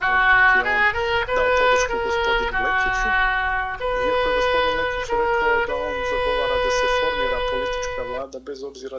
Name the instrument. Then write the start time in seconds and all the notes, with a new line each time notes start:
oboe
0.00 F#4
0.64 G#4
0.93 A#4
1.27 B4
1.88 A#4
2.51 F#4
3.80 B4
5.08 A#4
5.67 B4